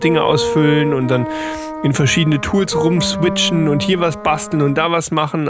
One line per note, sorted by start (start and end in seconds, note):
0.00 0.97 A#3
0.97 1.93 D#4
1.93 2.67 G#3
2.70 2.94 A#3
2.94 3.92 G3
3.92 4.87 G#3